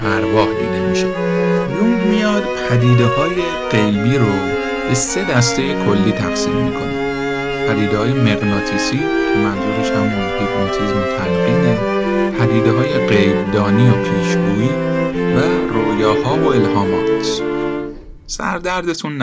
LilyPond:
<<
  \new Staff \with { instrumentName = "violin" } { \time 4/4 \tempo 4 = 107 cis''1 | dis''4 cis''4 dis''4 f''4~ | f''4 fis''8 f''8 dis''2 | f''2~ f''8 dis''8 gis''4 |
g''4 f''2 e''4 | d''2 c''2 | b'2 c''4 a'4 | ais'8 a'8 g'4 a'4 f'4 | }
  \new Staff \with { instrumentName = "violin" } { \time 4/4 a'2 b'4 ais'4 | b'4 cis''4 b'8 ais'8 gis'4~ | gis'4 ais'2 gis'4~ | gis'1 |
g'4 c''4 d''4. c''8~ | c''4 b'4 g'4 a'4 | g'2. f'4~ | f'4 cis'8 d'8 e'4 d'4 | }
  \new Staff \with { instrumentName = "viola" } { \time 4/4 e'4 fis'4 gis'4 fis'4~ | fis'2. cis'4~ | cis'2. c'4 | cis'2. dis'4 |
e'4 c'4 g'2 | a'4 g'8 f'8 e'4 d'4~ | d'2 c'2 | d'4 ais4 a2 | }
  \new Staff \with { instrumentName = "cello" } { \time 4/4 a8 gis8 fis4 f4 fis4 | b4 ais4 b4 cis'4 | c'4 ais4 fis4 gis4 | cis2 cis'4 c'4 |
ais4 a4 b4 c'4 | f4 g4 c4 fis4 | g4 f4 e4 f8 dis8 | d8 cis8 e8 d8 cis4 d4 | }
>>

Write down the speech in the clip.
ارواح دیده میشه. یونگ میاد پدیده های غیبی رو به سه دسته کلی تقسیم می‌کنه. پدیده های مغناطیسی که منظورش همون هیپنوتیزم و تلقینه پدیده های غیبدانی و پیشگویی و رویاها و الهامات. سردردتون